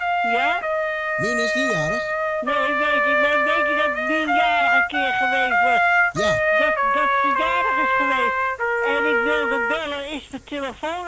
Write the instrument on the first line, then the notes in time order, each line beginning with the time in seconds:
trumpet
0.00 F5
0.62 D#5
2.45 D5
3.95 D#5
4.27 F5
4.93 F#5
5.49 F5
6.16 D#5
6.76 C#5
7.35 C5
8.59 A#4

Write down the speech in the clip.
Ja? Mien is niet jarig. Nee, weet ik. Maar weet je dat Mien jarig een keer geweest was? Ja. Dat, dat ze jarig is geweest. En ik wilde bellen, is mijn telefoon